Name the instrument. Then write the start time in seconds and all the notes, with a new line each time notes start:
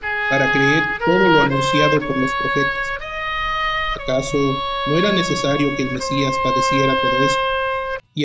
oboe
0.02 G#4
1.00 A#4
1.49 C5
2.00 C#5
3.00 D#5
3.98 C#5
5.99 C5